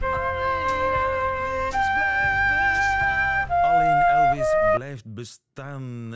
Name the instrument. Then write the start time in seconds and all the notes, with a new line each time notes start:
flute
0.01 C5
1.72 G5
3.48 F5
4.36 D#5